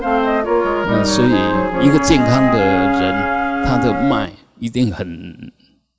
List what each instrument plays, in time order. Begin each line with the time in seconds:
0.00 bassoon A3, clarinet C4, oboe C5, flute F5
0.23 flute D#5
0.43 bassoon A#3, clarinet F4, oboe A#4, flute C#5
0.64 bassoon G#3
0.85 bassoon G3, clarinet D#4, flute D#5
1.06 flute C#5
1.28 bassoon G#3, oboe G#4, flute C5
1.52 bassoon F#3
1.70 bassoon F3, clarinet C#4, flute C#5
1.94 bassoon C#3
2.16 bassoon G#3, flute D#5
2.36 clarinet C4
2.57 bassoon C#3, clarinet C#4, flute F5
3.87 bassoon C#4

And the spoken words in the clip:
那所以一个健康的人，他的脉一定很